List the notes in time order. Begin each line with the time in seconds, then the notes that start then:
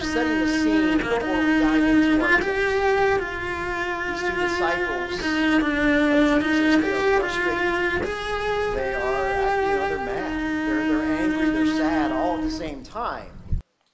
0.00 D#4
1.01 A#3
1.21 D#4
2.20 F4
2.41 G4
3.19 F4
5.21 D#4
5.61 D4
6.41 D#4
6.81 G4
7.21 F4
8.03 G#4
8.78 G4
10.17 D#4